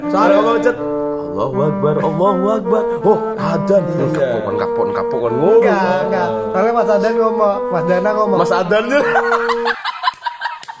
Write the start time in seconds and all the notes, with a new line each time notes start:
0.00 D4
0.74 D3
1.51 G3
2.23 C4
2.63 A#3
2.99 A3
3.36 G3
3.74 F3
4.47 A#3
5.24 A3
5.59 G3
5.98 A3
6.73 A#3
7.51 B3
8.23 A#3
8.62 G#3
8.98 A#3